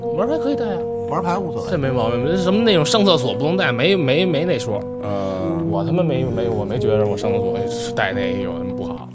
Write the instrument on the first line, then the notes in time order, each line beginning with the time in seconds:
tuba
0.00 A#3
1.84 B3
5.39 E3
6.30 F#3
6.74 G#3
7.20 A#3
8.11 B3